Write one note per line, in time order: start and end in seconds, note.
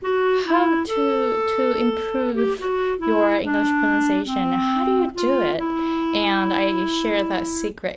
0.02 0.44 F#4
0.44 0.86 E4
0.86 2.34 A4
2.34 2.56 G4
2.58 2.98 F#4
2.98 3.41 E4
3.43 4.25 D4
4.25 5.11 C4
5.14 5.56 F4
5.56 7.71 E4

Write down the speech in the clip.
how to to improve your English pronunciation. How do you do it? And I share that secret